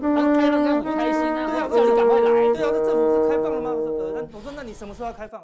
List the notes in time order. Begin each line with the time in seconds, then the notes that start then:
0.00 D4
0.83 D#4
1.71 A#3
2.56 D#3